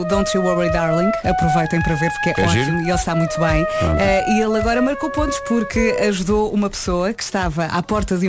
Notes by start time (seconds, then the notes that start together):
0.00 D#5
0.79 E5
1.22 F#5
1.63 G#5
2.82 F#5
3.08 E5
3.26 D#5
3.85 E5
4.04 F#5
4.48 E5
4.69 D#5
4.91 C#5
5.73 B4